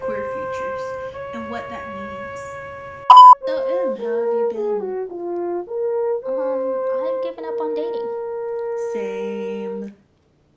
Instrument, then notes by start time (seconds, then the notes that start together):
horn
0.00 C5
1.13 C#5
3.41 C5
3.99 A#4
4.54 G#4
4.80 F#4
5.09 F4
5.67 A#4
6.22 C5
7.37 A#4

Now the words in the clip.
queer futures, and what that means. So, M, how have you been? Um, I've given up on dating. Same.